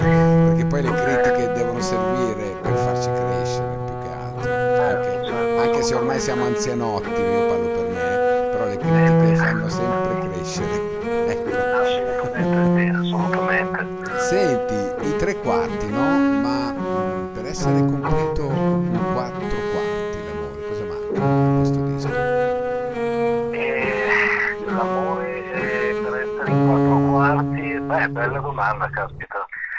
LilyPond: \new Staff \with { instrumentName = "double bass" } { \time 4/4 \tempo 4 = 68 e4 b4 fis4 b,4~ | b,4 b4 ais4 gis4 | ais4 b4 e4 fis4 | gis8 ais8 b4 f4 fis4 |
b4 gis8 ais16 gis16 cis'4 fis4 | cis8 dis8 f8 fis8 gis2 | cis4 b4 ais4 gis4 | fis4 gis4 cis2 | }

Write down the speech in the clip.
Sì. Perché poi le critiche devono servire per farci crescere più che altro. Anche, certo, anche se ormai siamo anzianotti, io parlo per me, però le critiche beh. fanno sempre crescere. Ecco. Assolutamente sì, assolutamente. Senti, i tre quarti, no? Ma mh, per essere completo un quattro quarti l'amore, cosa manca a questo disco? E l'amore eh, per essere in quattro quarti, beh, bella domanda, caspita.